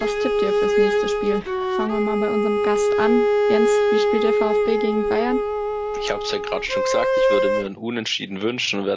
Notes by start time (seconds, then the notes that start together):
0.00 G#4
1.45 F#4
1.89 G#4
6.68 C5